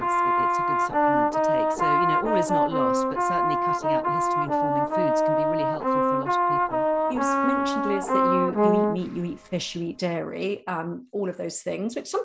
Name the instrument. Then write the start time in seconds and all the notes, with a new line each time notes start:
trombone
0.00 F4
0.92 D4
1.32 D#4
1.79 F4
2.25 D#4
2.47 D4
2.70 C4
3.15 F4
3.82 D#4
4.03 F4
4.48 D4
4.89 D#4
5.82 C4
6.25 F4
6.70 D#4
7.17 C#4
8.08 C4
8.53 G#3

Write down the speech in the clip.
It's it, it's a good supplement to take. So you know, all is not lost, but certainly cutting out the histamine forming foods can be really helpful for a lot of people you mentioned liz that you you eat meat you eat fish you eat dairy um, all of those things which some